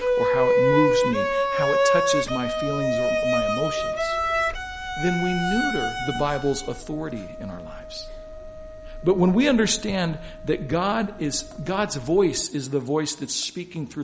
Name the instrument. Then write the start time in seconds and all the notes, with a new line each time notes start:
violin
0.00 B4
1.13 C#5
2.27 D#5
3.96 E5
4.54 F#5
6.80 D#5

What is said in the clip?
or how it moves me, how it touches my feelings or my emotions, then we neuter the Bible's authority in our lives. But when we understand that God is, God's voice is the voice that's speaking through